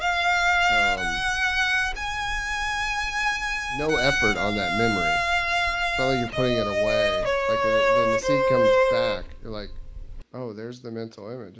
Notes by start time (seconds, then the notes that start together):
0.00 F5
0.97 F#5
1.96 G#5
3.88 F#5
4.35 F5
6.32 D#5
7.24 C#5
8.22 C5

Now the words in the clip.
um, no effort on that memory. It's not like you're putting it away. Like when the seed comes back, you're like, oh, there's the mental image.